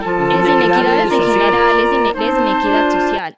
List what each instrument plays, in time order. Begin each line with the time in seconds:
0.00 bassoon F3, clarinet F4, oboe A4, flute A5
1.08 bassoon A#3, oboe D5, flute A#5
2.12 bassoon C4, clarinet D#4, oboe C5, flute A5
2.62 bassoon D4
2.69 clarinet F4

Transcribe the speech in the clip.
Es inequidades en general, es, inequidad social.